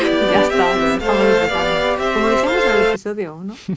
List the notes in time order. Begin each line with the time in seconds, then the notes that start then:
0.00 B3 E4 G4 D5
0.27 D4
0.49 C4 E5
0.79 B3
0.99 A3 A4 C5 F5
1.48 B3 G4 D5
1.98 C4 C5 E5
2.46 F4 A4 F5
2.73 A3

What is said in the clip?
ya está, ya estamos empezando. Como dijimos en el episodio 1,